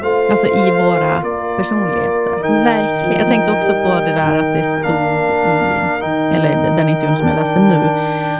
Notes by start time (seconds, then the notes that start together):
0.00 A3 F4 C5 F5
1.22 A#3 A#4 D5
2.40 D#3 D#4 G5
3.02 F3
3.60 G3
4.23 D#3
4.83 A#3 D4 F5
5.99 D#3 D#4 G5
7.21 D4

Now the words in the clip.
Alltså i våra personligheter. Verkligen. Jag tänkte också på det där att det stod i, eller den intervjun som jag läste nu,